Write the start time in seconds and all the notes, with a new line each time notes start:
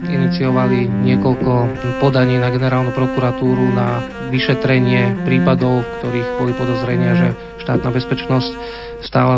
0.01 F3
0.45 G3
0.87 G2
1.32 C3
1.76 C4
2.14 B3
2.62 C4
3.44 G3
3.90 C4
4.10 A#3
4.36 A3
4.75 G3
5.16 F3
5.63 A#3
6.05 B3
6.48 C4
6.90 F3
7.31 A#3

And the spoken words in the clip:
iniciovali niekoľko podaní na generálnu prokuratúru na vyšetrenie prípadov, v ktorých boli podozrenia, že štátna bezpečnosť stála